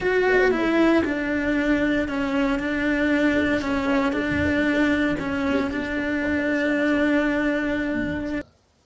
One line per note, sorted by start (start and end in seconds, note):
0.00 0.51 F#4
0.51 1.03 E4
1.04 2.08 D4
2.08 2.59 C#4
2.59 3.61 D4
3.61 4.12 C#4
4.12 5.15 D4
5.19 5.70 C#4
5.71 8.41 D4